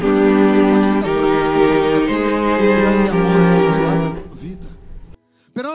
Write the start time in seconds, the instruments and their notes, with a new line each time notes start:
0.00 cello G3, viola B3, violin D4 G4
1.03 cello D#3, viola D#4, violin G4 A#4
2.06 cello G#3, violin C5
2.12 violin G#4
2.59 cello G3
3.10 cello F3, viola C#4, violin G4 A#4
3.63 cello E3